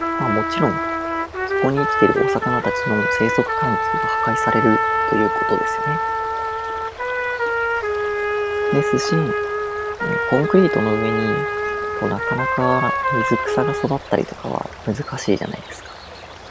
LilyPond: \new Staff \with { instrumentName = "trumpet" } { \time 4/4 \tempo 4 = 138 e'2. fis'8 g'8 | a'4 g'8 a'8 b'2 | a'1~ | a'1 |
b'4 ais'4 gis'2~ | gis'2. ais'4 | gis'1 | ais'8 c''8 cis''4 c''4 gis'4 | }